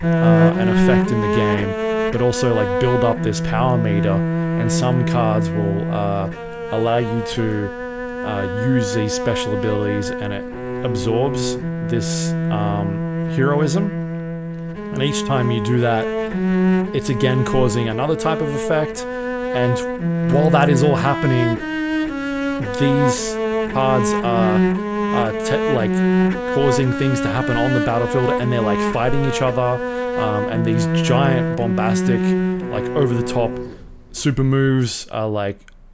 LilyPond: \new Staff \with { instrumentName = "cello" } { \time 4/4 \tempo 4 = 57 e8 fis8 gis8 a8 b4 e4~ | e2 ais4 b4~ | b2 b,4 e4~ | e2 gis4 a8 fis8 |
gis4 a4 b4 e4 | e'8 dis'8 cis'8 b8 a8 gis8 fis8 gis8 | a8 fis8 b8 cis'8 d'8 b8 gis8 ais8 | b4 e4 fis4 b,4 | }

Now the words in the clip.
uh, an effect in the game, but also like build up this power meter. And some cards will uh, allow you to uh, use these special abilities, and it absorbs this um, heroism. And each time you do that, it's again causing another type of effect. And while that is all happening, these cards are, te- like causing things to happen on the battlefield and they're like fighting each other um, and these giant bombastic like over the top super moves are like